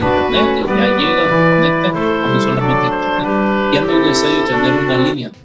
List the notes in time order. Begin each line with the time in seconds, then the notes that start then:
0.00 B3 D4 F#4 B4
0.30 A3 C#4
0.65 G3 B3 B4 D5
0.96 F#3
1.27 E3 E4
1.92 A3 A4 C5
2.25 G3
2.57 F#3 D4 D5
2.90 C5
3.21 G3 G4 B4
3.86 C4 E4 A4
4.49 D4 F#4
4.84 C4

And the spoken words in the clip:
internet y ya llegan, te conectan y te ponen solamente internet. Ya no es necesario tener una línea.